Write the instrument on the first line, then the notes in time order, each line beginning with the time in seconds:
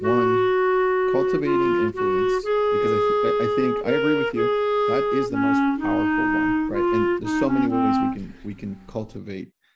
clarinet
0.00 F#4
1.42 F4
1.93 F#4
2.42 G#4
3.84 A#4
4.34 G#4
5.29 C#4
5.77 D#4
6.71 F4
7.21 D#4
7.45 C#4
7.67 C4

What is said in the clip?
One, cultivating influence, because yeah. I, th- I think I agree with you. That is the most powerful one, right? And there's so many ways we can we can cultivate